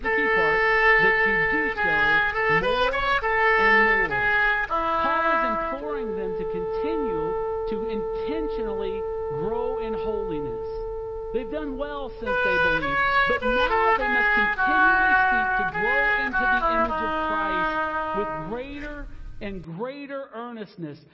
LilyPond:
\new Staff \with { instrumentName = "oboe" } { \time 4/4 \tempo 4 = 103 a'2. gis'4 | a'8 b'8 cis''8 a'4. gis'4 | e'2 a'2~ | a'1~ |
a'1~ | a'4 b'4 cis''4 b'8 a'8 | gis'4 fis'2 gis'4 | fis'8 e'8 dis'2. | }